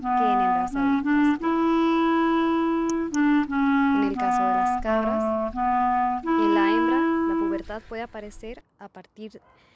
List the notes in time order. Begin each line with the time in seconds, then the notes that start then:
0.00 B3
0.70 C#4
1.02 D4
1.40 E4
3.11 D4
3.47 C#4
4.13 B3
4.82 A3
5.52 B3
6.23 E4